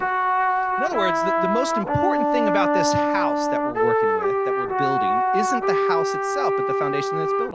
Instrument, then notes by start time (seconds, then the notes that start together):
trombone
0.00 F#4
0.92 E4
1.87 D4
3.74 A4
4.21 G4
4.69 F#4
5.62 G4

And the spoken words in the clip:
In other words, the, the, most important thing about this house that we're working with, that we're building, isn't the house itself, but the foundation that it's built